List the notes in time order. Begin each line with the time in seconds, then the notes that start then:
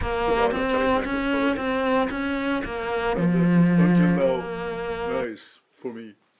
0.01 A#3
0.51 C4
1.04 C#4
1.56 C4
2.10 C#4
2.65 A#3
3.16 F3
4.21 A#3